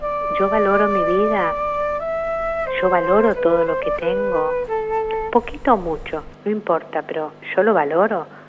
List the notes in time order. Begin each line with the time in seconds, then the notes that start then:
0.00 D5
1.99 E5
2.66 C5
3.34 B4
3.65 C5
3.82 D5
4.00 B4
4.68 A4